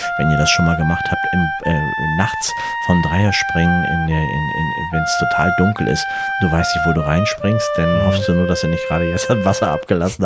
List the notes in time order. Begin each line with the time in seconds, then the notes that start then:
0.00 F5
0.78 G5
1.62 A5
2.47 A#5
3.25 G5
4.09 A#5
4.91 F5
5.75 G5
6.57 F5
6.95 D#5
7.39 D5
8.19 C5